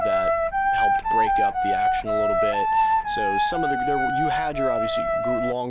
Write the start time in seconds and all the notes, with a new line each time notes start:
0.00 E5
0.51 G5
1.03 A5
1.26 G5
1.52 F#5
2.05 E5
2.52 A5
3.03 G#5
3.52 F#5
4.52 E5